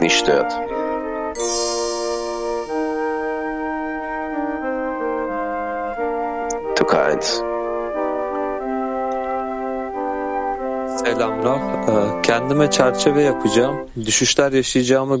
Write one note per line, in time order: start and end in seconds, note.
0.00 0.67 A#3
0.00 0.69 D4
0.00 0.34 F4
0.00 0.66 F5
0.34 1.00 A#4
0.67 1.33 C4
0.67 1.35 D#4
0.67 1.33 D#5
1.02 1.35 A4
1.33 2.65 A#3
1.33 2.66 F4
1.33 4.63 A#4
1.33 2.67 D5
2.65 3.97 D#3
2.65 5.94 D#4
2.65 5.27 G5
3.97 4.30 D#4
4.31 4.60 D4
4.60 4.93 C4
4.60 5.95 C5
4.98 5.28 A#3
5.27 5.94 G#3
5.27 6.59 F5
5.94 6.60 A#3
5.94 6.60 D4
5.94 7.62 A#4
6.60 7.25 D#3
6.60 7.26 G4
6.60 7.27 D#5
7.25 7.91 A#3
7.25 7.91 F4
7.25 8.59 D5
7.62 7.94 G#4
7.91 8.58 B3
7.91 8.24 D#4
7.91 11.22 G4
8.27 8.60 D4
8.58 9.90 C4
8.58 9.91 C4
8.58 9.91 E5
9.91 10.56 B3
9.91 10.56 D4
9.91 10.57 G5
10.56 12.54 C4
10.56 10.89 C4
10.56 11.89 E5
10.93 11.22 B3
11.22 11.55 A3
11.22 12.54 A4
11.58 11.90 G3
11.89 12.53 F3
11.89 13.20 D5
12.53 13.19 G3
12.53 13.19 B3
12.53 13.87 G4
13.19 13.89 C3
13.19 13.85 E4
13.19 13.87 C5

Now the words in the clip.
nicht stört. Türkei 1. Selam Rav. Kendime çerçeve yapacağım. Düşüşler yaşayacağımı